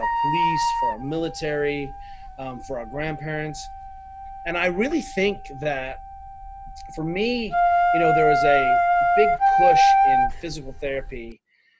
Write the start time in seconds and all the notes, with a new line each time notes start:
0.00 A#5
0.94 G5
7.50 F5
9.38 G5